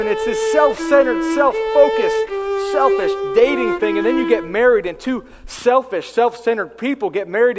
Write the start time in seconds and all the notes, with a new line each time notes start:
0.00 A4
0.77 E4
1.51 A4
2.28 G4
3.45 F4
3.80 E4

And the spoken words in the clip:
and it's this self-centered, self-focused, selfish dating thing, and then you get married, and two selfish, self-centered people get married